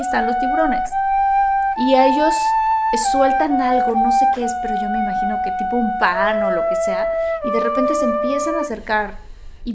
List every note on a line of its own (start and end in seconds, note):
0.00 0.87 F#5
0.89 1.74 G5
1.74 3.04 A5
3.04 3.47 G5
3.47 3.91 F#5
3.93 4.36 G5
4.39 6.11 F#5
6.11 7.40 E5
7.40 8.71 D5